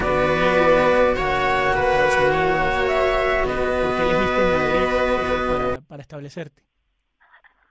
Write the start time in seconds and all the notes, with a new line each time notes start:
0.00 B3 F#4 B4 D5
1.16 A#3 C#5 F#5
1.75 B4
2.32 C#5
2.88 E5
3.43 B3 B4 D#5